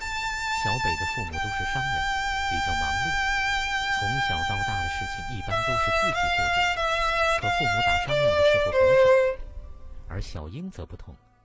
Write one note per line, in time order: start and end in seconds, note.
0.00 1.29 A5
1.32 5.50 G5
5.50 6.14 E5
6.14 6.76 F5
6.76 7.41 E5
7.41 8.06 F5
8.08 8.72 D5
8.72 9.36 C5